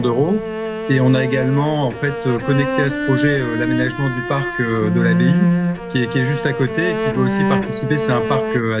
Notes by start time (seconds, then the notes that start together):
0.00 A3
1.92 A#3
2.40 C4
2.88 D4
3.38 D#4
3.85 F4
4.80 F3
5.75 A#3
6.67 A3
7.14 G3
7.65 A3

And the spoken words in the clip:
d'euros. Et on a également en fait connecté à ce projet l'aménagement du parc de l'abbaye, qui est, qui est, juste à côté et qui doit aussi participer. C'est un parc à